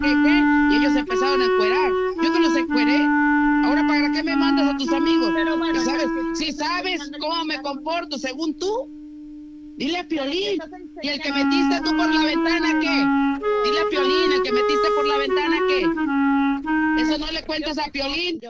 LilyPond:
\new Staff \with { instrumentName = "clarinet" } { \time 4/4 \tempo 4 = 112 d'2 fis'2 | e'4 d'2. | cis'4 e'2. | d'1~ |
d'1~ | d'4 cis'4 dis'4 e'8 dis'8 | cis'4 gis'4 fis'4 gis'4~ | gis'8 fis'16 e'16 fis'8 e'16 dis'16 cis'4 dis'4 | }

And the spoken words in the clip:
je, je, y ellos empezaron a encuerar. Yo no los encueré. Ahora, ¿para qué me mandas a tus amigos? Pero bueno, ¿Sabes? pero si- sabes cómo me comporto según tú, dile a Piolín. ¿Y el que metiste tú por la ventana qué? Dile a Piolín, el que metiste por la ventana qué? Eso no le cuentas a Piolín.